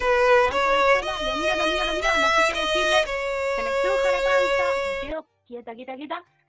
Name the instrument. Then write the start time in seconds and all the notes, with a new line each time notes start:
violin
0.00 B4
0.51 C#5
1.02 D#5
2.01 E5
2.54 D#5
3.05 C#5